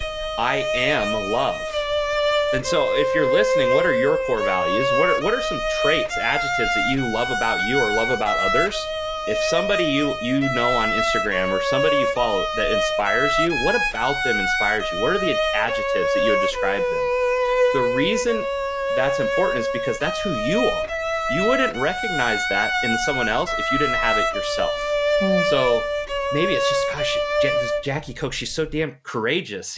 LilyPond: \new Staff \with { instrumentName = "violin" } { \time 4/4 \tempo 4 = 69 dis''2 d''4 c''4~ | c''4 cis''4 dis''4 f''4 | fis''4. e''8 dis''2 | e''4 cis''4 dis''4 e''8 gis''8 |
fis''4 dis''4 cis''4 b'4~ | b'4 cis''2 dis''4 | e''4 fis''2 e''4 | d''2 cis''4 d''4 | }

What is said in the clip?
I am love. And so if you're listening, what are your core values? What are what are some traits, adjectives that you love about you or love about others? If somebody you you know on Instagram or somebody you follow that inspires you, what about them inspires you? What are the adjectives that you would describe them? The reason that's important is because that's who you are you wouldn't recognize that in someone else if you didn't have it yourself. Mm. So maybe it's just gosh, this Jackie Koch, she's so damn courageous.